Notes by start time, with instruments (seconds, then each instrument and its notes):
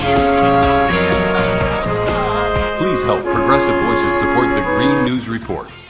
0.00 bassoon C#4, clarinet G#4, oboe C#5, flute F5
0.90 bassoon F#3, clarinet A#4, flute D#5
1.85 bassoon G#3, clarinet G#4, oboe C5
2.77 clarinet F#4
3.22 bassoon C#3, clarinet F4, oboe G#4, flute C#5
4.14 bassoon C#4
4.63 bassoon B3, clarinet D#4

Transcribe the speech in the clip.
Please help Progressive Voices support the Green News Report